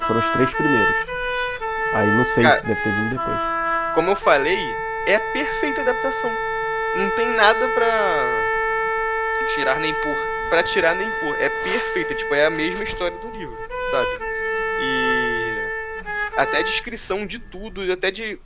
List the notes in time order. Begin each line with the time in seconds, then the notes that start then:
0.00 E4
0.53 A4
1.07 B4
1.60 A4
2.63 G#4
3.15 E4
4.21 A4
13.69 B4
14.19 A4
16.04 G#4
16.32 A4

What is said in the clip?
Foram os três primeiros. Aí não sei Cara- se deve ter vindo depois. Como eu falei, é a perfeita adaptação. Não tem nada pra, Tirar nem pôr. pra tirar nem pôr. É perfeita, tipo, é a mesma história do livro, sabe? E até a descrição de tudo, e até de.